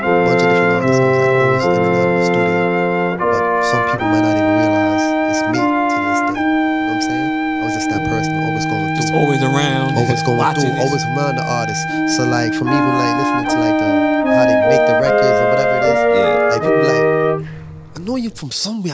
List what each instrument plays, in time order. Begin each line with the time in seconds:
0.00 tuba F3, trombone C4, horn A4, trumpet F5
0.81 tuba C3, horn G4, trumpet E5
1.59 tuba F3, horn A4, trumpet F5
3.17 tuba A#3, trombone F4, horn A#4, trumpet D5
3.98 trombone D#4, tuba D#4, trumpet G5
5.53 tuba D4, trombone F4, trumpet F5
6.34 trombone D#4, tuba D#4, trumpet G5
7.94 tuba D#3
11.89 tuba D#4
12.63 tuba D4, trombone F4, trumpet G#5
13.44 tuba D#4, trombone D#4, trumpet G5
13.84 tuba D4
14.22 tuba C4, horn D#5, trumpet G#5
14.61 tuba A#3, trumpet G5
15.04 tuba G#3, trombone C5, trumpet F5
15.81 tuba A#3, trombone A#4, horn D5
16.23 trombone G#4
16.58 tuba D#3, trombone G4, horn A#4, trumpet D#5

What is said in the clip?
And a bunch of different artists. I was like always in and out of the studio. But some people might not even realize it's me to this day. You know what I'm saying? I was just that person always going through. Just always around. always going through, this. always around the artist. So like from even like listening to like the how they make the records and whatever it is. Yeah. Like people be like, I know you from somewhere.